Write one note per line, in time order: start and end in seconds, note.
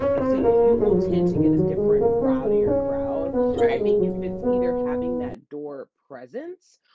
0.00 0.19 C#4
0.19 0.41 C4
0.43 0.76 A#3
0.79 0.89 G#3
0.89 1.09 F#3
1.09 1.32 F3
1.34 1.56 D#3
1.56 1.76 F#3
1.76 1.98 G#3
2.00 2.21 A#3
2.21 2.43 C4
2.43 2.65 G#3
2.66 3.33 C#4
3.33 3.55 B3
3.58 3.78 A#3
3.78 3.98 G#3
3.98 4.42 F#3
4.42 5.31 B3